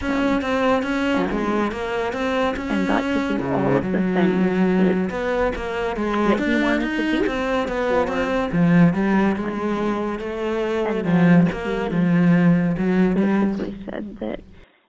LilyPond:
\new Staff \with { instrumentName = "cello" } { \time 4/4 \tempo 4 = 141 cis'4 c'4 cis'4 gis4 | ais4 c'4 cis'2 | cis4 fis2. | b4 ais4 gis4 d'4 |
dis'4 c'4 b4 c'4 | f4 g4 gis2 | a2 f4 ais4 | f2 fis4 g4 | }